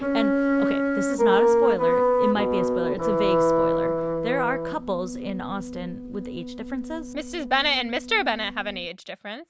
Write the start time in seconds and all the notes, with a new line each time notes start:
0.00 C#4
1.17 A#3
1.77 B3
2.34 B2
2.97 E3
4.74 B3